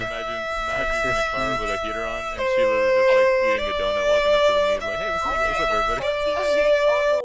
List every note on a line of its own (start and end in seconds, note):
0.00 2.38 E5
2.38 3.58 C5
3.58 4.78 D5
4.80 6.00 E5
6.02 7.21 D5